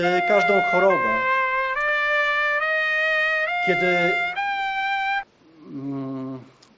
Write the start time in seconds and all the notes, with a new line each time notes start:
0.02 F5
0.89 C5
1.75 D5
2.60 D#5
3.46 F5
4.35 G5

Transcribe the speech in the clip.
e, każdą chorobę. Kiedy mm,